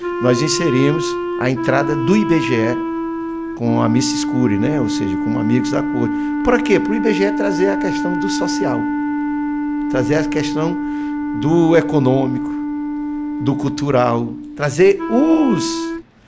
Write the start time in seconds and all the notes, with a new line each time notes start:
0.00 F4
1.52 E4
3.60 D4
14.96 E4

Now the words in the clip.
nós inserimos a entrada do IBGE com a Miss Scuri, né? ou seja, como amigos da corte. Para quê? Para o IBGE trazer a questão do social, trazer a questão do econômico, do cultural, trazer os.